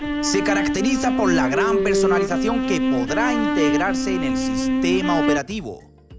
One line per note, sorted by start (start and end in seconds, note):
0.00 0.77 D4
0.77 1.52 C4
1.52 2.28 G3
2.28 3.05 C4
3.07 3.84 D4
3.85 5.00 C4
5.00 5.38 D4